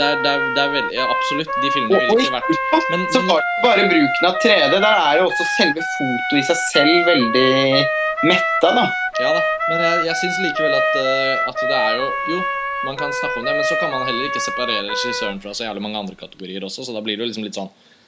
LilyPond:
\new Staff \with { instrumentName = "trumpet" } { \time 4/4 \tempo 4 = 125 ais'2 c''4 cis''4 | dis''8 cis''8 c''2 f''4~ | f''4 dis''4 f''8 fis''8 gis''4 | fis''2 f''4 cis''4 |
dis''4 e''4 fis''4 dis''4 | e''4 fis''4 dis''4 e''4 | dis''4 cis''2 b'4 | dis''4 cis''2 b'4 | }